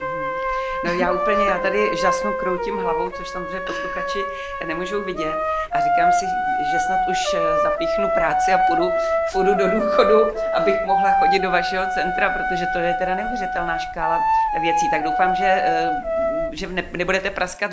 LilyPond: \new Staff \with { instrumentName = "flute" } { \time 4/4 \tempo 4 = 116 c''2 d''4 c''4~ | c''4 ais'4 cis''2~ | cis''2 dis''4 f''4 | fis''2 d''4 e''4 |
fis''4 e''4 fis''8 e''8 d''4 | e''4 g''4 fis''2~ | fis''2. a''4 | gis''4 fis''2 e''4 | }